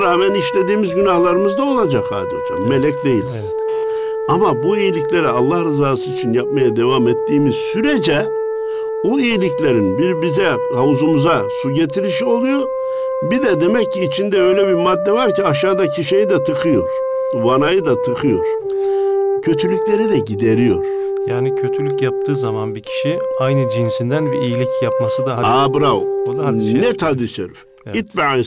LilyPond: \new Staff \with { instrumentName = "horn" } { \time 4/4 \tempo 4 = 71 b'4 cis''4 b'2 | a'2. fis'8 gis'8 | a'2. b'4~ | b'2 c''2~ |
c''4 d''2 c''4~ | c''4 b'8 a'8 g'4 a'4 | g'2. c''4~ | c''8 b'8 c''4 g'2 | }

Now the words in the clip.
rağmen işlediğimiz günahlarımız da olacak hadi hocam. Melek değiliz. Evet. Ama bu iyilikleri Allah rızası için yapmaya devam ettiğimiz sürece o iyiliklerin bir bize havuzumuza su getirişi oluyor. Bir de demek ki içinde öyle bir madde var ki aşağıdaki şeyi de tıkıyor. Vanayı da tıkıyor. Kötülükleri de gideriyor. Yani kötülük yaptığı zaman bir kişi aynı cinsinden bir iyilik yapması da hadi. Aa bravo. O da şerif. Net hadis-i şerif. Evet.